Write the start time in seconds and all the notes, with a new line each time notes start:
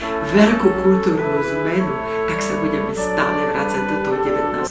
0.00 A3 C#4 E4 A4
0.29 G#3
0.59 F#3 F#4
0.90 A4
1.17 E3 E4 B4
1.46 G#4
1.76 A3 A4 C#5
2.33 G3
2.94 F#3 D4 D5
3.53 G3 B4
3.84 G4
4.11 D3 A4
4.41 F#4
4.56 C4